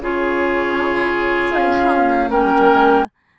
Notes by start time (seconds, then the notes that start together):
0.00 C#3 F4 G#4 C#5
1.53 C#4 F5
2.30 A#3 C#4 A#4 G5